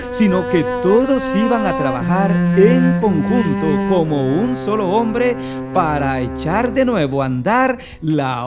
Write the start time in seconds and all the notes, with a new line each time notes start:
0.00 B3
1.01 C4
1.99 F3
3.04 G3
4.04 C3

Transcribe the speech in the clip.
sino que todos iban a trabajar en conjunto como un solo hombre para echar de nuevo a andar la